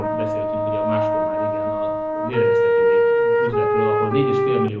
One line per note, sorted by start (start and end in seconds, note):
0.00 2.32 D#4
2.32 3.50 A#4
3.51 4.10 G#4
4.10 4.68 G4